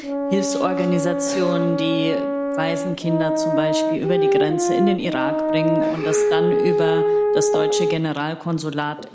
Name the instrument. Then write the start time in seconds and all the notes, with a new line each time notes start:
horn
0.00 C#4
2.99 D#4
4.01 G4
4.47 F4
5.01 D#4
5.97 G#4